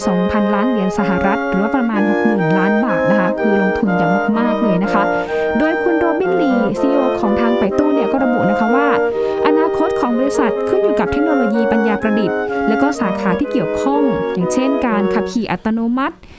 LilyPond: <<
  \new Staff \with { instrumentName = "clarinet" } { \time 4/4 \tempo 4 = 125 dis''2 f''2 | gis''4 g''4 gis''4 g''4 | f''4 dis''4 f''4 g''4~ | g''4 f''4 dis''4 d''4 |
dis''4 f''2 dis''4~ | dis''2. f''4 | fis''4 gis''8 fis''8 f''4 dis''8 cis''8 | b'4 cis''4 dis''4 cis''4 | }
  \new Staff \with { instrumentName = "horn" } { \time 4/4 c''2 cis''2 | ais'2 c''4 g'8 gis'8 | ais'1~ | ais'4 a'8 b'8 c''4 g'4~ |
g'4 c''4 ais'2~ | ais'4 c''8 cis''8 dis''4 cis''4~ | cis''4 gis'2 ais'4 | gis'4. fis'4 gis'8 ais'4 | }
  \new Staff \with { instrumentName = "horn" } { \time 4/4 gis'1 | f'4 dis'2. | d'4 dis'4 d'4 dis'4 | d'4 c'4 f'2 |
dis'2 d'4 g'4~ | g'4 gis'2. | cis'4 dis'4 cis'4 ais4 | dis'4 cis'4 dis'8 e'8 fis'4 | }
  \new Staff \with { instrumentName = "bassoon" } { \time 4/4 gis2 cis'2 | d'4 dis'4 c'4 ais4 | gis4 g4 f4 dis4~ | dis4 f8 g8 a4 b4 |
c'8 ais8 gis4 ais4 dis4~ | dis4 gis8 ais8 c'8 gis8 cis'8 c'8 | ais4 c'4 cis'4 g4 | gis4 ais4 b4 fis4 | }
>>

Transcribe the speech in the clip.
2,000 ล้านเหรียญสหรัฐ หรือว่าประมาณ 60,000 ล้านบาทนะคะ คือลงทุนอย่างมาก ๆ เลยนะคะ โดยคุณโรบินลีซีอของทางไปตู้เนี่ยก็ระบุนะคะว่าอนาคตของบริษัทขึ้นอยู่กับเทคโนโลยีปัญญาประดิษฐ์ แล้วก็สาขาที่เกี่ยวข้องอย่างเช่น การขับขี่อัตโนมัติ